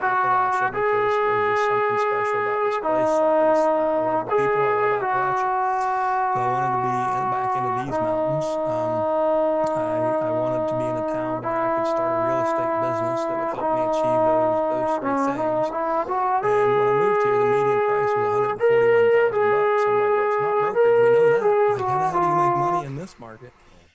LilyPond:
\new Staff \with { instrumentName = "trombone" } { \time 4/4 \tempo 4 = 84 fis'4 gis'2. | dis'2 gis'4 fis'4~ | fis'2. dis'4~ | dis'1 |
e'2. dis'4~ | dis'4 cis'8 dis'8 e'8 fis'8 gis'4~ | gis'2 ais'4 gis'4~ | gis'4 ais'4 gis'8 fis'8 f'4 | }